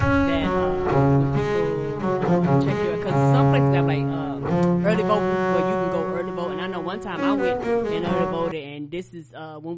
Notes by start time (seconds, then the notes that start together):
0.00 C#4
0.42 F#3
0.91 C#3
1.35 G#3
2.01 F#3
2.26 F3
2.45 C#3
2.68 G#3
3.10 C#3
4.49 F3
4.93 F#3
7.16 C#4
7.38 B3
7.63 A#3
7.83 G#3
8.07 F#3